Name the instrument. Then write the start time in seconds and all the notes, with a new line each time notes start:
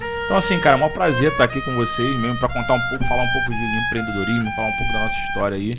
oboe
0.00 A#4
1.01 C5
1.23 C#5
1.49 D#5
2.48 F5
3.00 G5
3.50 G#5
3.96 F5
4.44 G5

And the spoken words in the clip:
Então, assim, cara, é um prazer estar aqui com vocês, mesmo pra contar um pouco, falar um pouco de empreendedorismo, falar um pouco da nossa história aí.